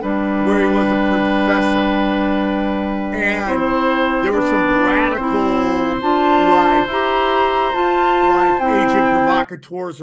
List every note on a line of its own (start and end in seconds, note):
0.00 3.45 G3
0.00 3.44 D4
0.00 3.44 B4
0.00 6.00 G5
3.45 4.31 C4
3.45 4.29 E4
3.45 4.32 C5
4.29 5.16 B3
4.29 5.15 D4
4.29 5.15 D5
5.15 6.02 C4
5.15 6.01 E4
5.15 9.44 C5
6.01 6.86 D4
6.01 6.86 F4
6.01 6.87 A5
6.86 7.72 E4
6.86 7.73 G4
6.86 7.75 A#5
7.73 8.59 F4
7.73 8.59 A5
8.59 9.45 C4
8.59 9.45 E4
8.59 9.45 G5